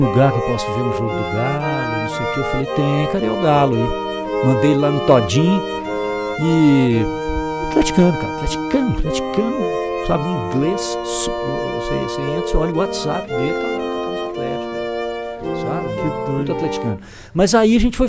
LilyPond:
<<
  \new Staff \with { instrumentName = "violin" } { \time 4/4 \tempo 4 = 113 dis''2 f''4 g''4 | f''4 dis''4 d''4 dis''4 | c''4 d''4 dis''4 f''4~ | f''4 g''2.~ |
g''4 dis''2. | d''1 | dis''4 f''4 dis''4 d''4~ | d''4 c''2 ais'4 | }
  \new Staff \with { instrumentName = "saxophone" } { \time 4/4 c''2~ c''8 d''8 dis''4 | d''4 c''4 ais'2 | gis'2 ais'4 c''4 | ais'1~ |
ais'4 c''2 a'4 | ais'1~ | ais'4 f'2.~ | f'4 g'4 a'4 g'4 | }
  \new Staff \with { instrumentName = "saxophone" } { \time 4/4 g'4 gis'2 ais'4~ | ais'8 gis'8 g'4 f'4 dis'4~ | dis'4 f'4 dis'2 | d'4 dis'2.~ |
dis'4 g'4 f'2~ | f'1 | ais4 c'2 ais4~ | ais2 a4 d'4 | }
  \new Staff \with { instrumentName = "tuba" } { \time 4/4 c'8 ais8 gis8 g8 f4 dis4 | ais2~ ais8 gis8 g4 | gis4 g8 f8 g4 gis4 | ais4 dis2. |
dis'4 c'4 a4 f4 | ais2. a4 | g4 a2 ais4~ | ais4 e4 fis4 g4 | }
>>